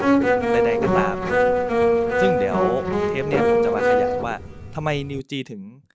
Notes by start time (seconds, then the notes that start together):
0.00 C#4
0.22 B3
0.41 A#3
0.85 F#3
1.28 B3
1.69 A#3
2.10 B3
2.51 F#3
2.91 G#3
3.36 A#3
3.78 B3